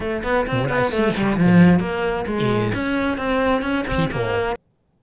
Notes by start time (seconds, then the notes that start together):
0.00 A3
0.23 B3
0.46 C4
0.68 B3
0.91 A3
1.16 G3
1.37 F3
1.79 A#3
2.26 G#3
2.74 C#4
3.17 C4
3.62 C#4
3.87 C4
4.11 A#3